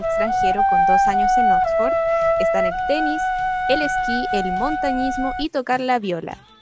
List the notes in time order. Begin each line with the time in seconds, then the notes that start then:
0.00 E5
0.27 F#5
0.56 G5
1.11 F#5
1.64 E5
2.70 F#5